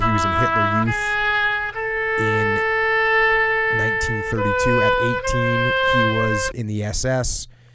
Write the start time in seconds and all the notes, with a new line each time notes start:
0.00 E4
0.85 G#4
1.74 A4
4.36 B4
5.22 C5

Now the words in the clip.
He was in Hitler Youth in 1932. At 18, he was in the SS,